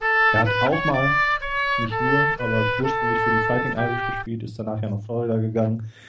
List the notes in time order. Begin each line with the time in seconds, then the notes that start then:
0.00 A4
0.45 B4
0.71 C#5
0.92 D5
1.40 C#5
1.90 A4
2.38 B4
2.83 A4
3.76 G4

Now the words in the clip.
Er hat auch mal nicht nur, aber ursprünglich für die Fighting Irish gespielt, ist danach ja nach Florida gegangen.